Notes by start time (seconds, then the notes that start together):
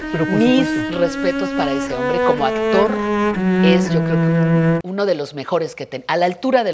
0.00 D#4
0.93 C#4
1.90 B3
2.38 A3
2.86 G#3
3.35 F#3
3.88 E3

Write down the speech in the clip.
Pero por Mis supuesto. respetos para ese hombre. Como actor, es yo creo que un- uno de los mejores que ten, a la altura de